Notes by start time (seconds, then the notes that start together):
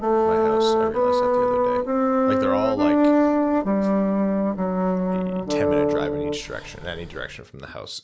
0.00 A3
0.93 B3
1.85 C4
2.76 D4
3.64 G3
4.56 F#3
5.45 D3